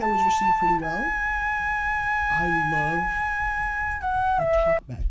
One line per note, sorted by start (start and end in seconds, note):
0.00 0.80 A5
0.81 4.01 G#5
4.01 4.39 F#5
4.39 4.79 E5